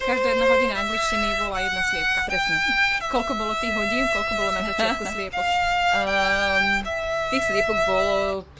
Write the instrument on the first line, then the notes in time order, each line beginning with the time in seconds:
violin
0.00 C5
0.75 E5
1.54 F#5
2.29 G5
3.00 E5
5.32 F5
6.06 G5
6.84 E5